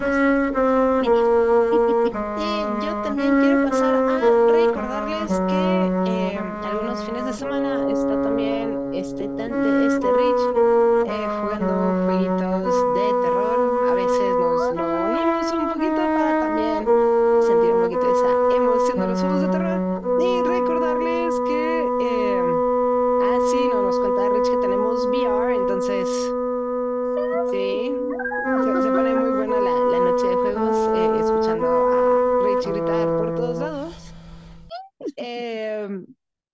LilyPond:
\new Staff \with { instrumentName = "bassoon" } { \time 4/4 \tempo 4 = 57 cis'8 c'8 ais4 gis4 cis'8 c'8 | ais8 gis8 fis4 gis4 cis4~ | cis4 cis'8 b8 ais8 gis8 fis4 | b2 e'4 dis'4 |
ais4 b4 fis4 b4~ | b1~ | b2. c'4 | b4 a4 b4 e4 | }